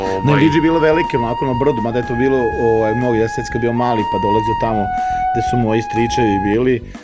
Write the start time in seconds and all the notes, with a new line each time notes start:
0.00 A#5
1.90 G#5
3.75 A#5
4.69 F#5
5.65 G#5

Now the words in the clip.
Ovaj. Ne, Liđi je bilo velike, onako na brdu, mada je to bilo ovaj, mnogo, ja bio mali pa dolazio tamo gde su moji stričevi bili,